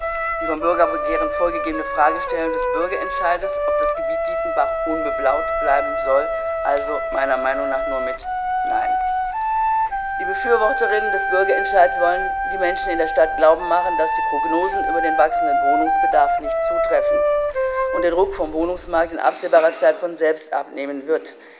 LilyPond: \new Staff \with { instrumentName = "flute" } { \time 4/4 \tempo 4 = 106 e''4 d''2 cis''4 | b'4 cis''4 d''4 e''4~ | e''1~ | e''2~ e''8 fis''4.~ |
fis''8 a''4 g''2~ g''8~ | g''1 | a''2 g''4 f''4 | g''8 f''8 e''4 d''4 c''4 | }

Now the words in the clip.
Die vom Bürgerbegehren vorgegebene Fragestellung des Bürgerentscheides, ob das Gebiet Dietenbach unbeblaut bleiben soll, also meiner Meinung nach nur mit Nein. Die Befürworterinnen des Bürgerentscheids wollen die Menschen in der Stadt glauben machen, dass die Prognosen über den wachsenden Wohnungsbedarf nicht zutreffen und der Druck vom Wohnungsmarkt in absehbarer Zeit von selbst abnehmen wird.